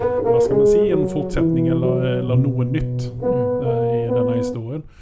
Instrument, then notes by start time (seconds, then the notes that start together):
tuba
0.00 B3
0.24 A#3
0.50 G#3
0.90 F#3
1.36 E3
1.81 F#3
2.26 B2
3.21 B3
3.64 A#3
4.08 B3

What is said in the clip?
hva skal man si, en fortsetning eller, eller noe nytt Mm. eh, i denne historien.